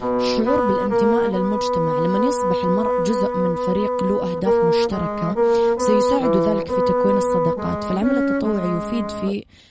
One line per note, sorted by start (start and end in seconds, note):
0.00 0.44 B2
0.44 0.89 B3
0.89 1.31 A#3
1.31 4.42 B3
4.44 4.88 A#3
4.90 5.34 G#3
5.34 5.76 A#3
5.76 6.19 B3
6.19 6.64 E3
6.67 7.56 B3
7.56 7.99 G#3
7.99 8.42 C#4
8.42 9.31 G#3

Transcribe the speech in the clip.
الشعور بالانتماء للمجتمع. لمن يصبح المرء جزء من فريق له أهداف مشتركة سيساعد ذلك في تكوين الصداقات. فالعمل التطوعي يفيد في